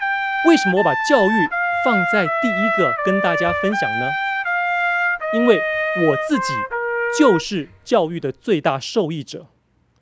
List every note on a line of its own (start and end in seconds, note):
0.00 0.74 G5
0.75 1.49 A5
1.50 2.24 F5
2.24 2.97 E5
2.97 3.71 D5
3.71 4.44 G5
4.44 5.19 F5
5.20 6.31 D#5
6.33 6.70 C5
6.71 7.45 A#4